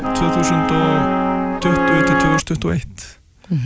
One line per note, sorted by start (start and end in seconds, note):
0.00 0.79 G#2
0.00 1.60 C4
0.00 1.62 D#4
0.00 1.60 G#4
0.79 1.59 F#3
1.60 2.40 F3
1.60 2.40 C#4
1.60 2.40 G#4
1.60 2.40 C#5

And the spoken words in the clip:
2020 til 2021.